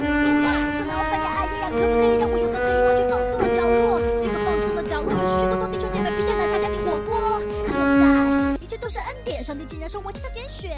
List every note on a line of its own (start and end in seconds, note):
0.00 0.85 D4
0.85 1.71 D#4
1.71 2.54 A#3
2.54 3.40 B3
3.42 4.26 A#3
4.26 5.12 G#3
5.13 5.96 F#3
5.96 7.68 G#3
7.71 8.56 C#4